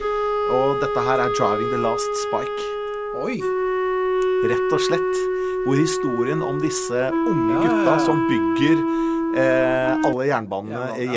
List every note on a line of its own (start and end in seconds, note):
0.00 3.35 G#4
3.37 7.08 F#4
7.08 9.78 E4
9.81 10.13 D#4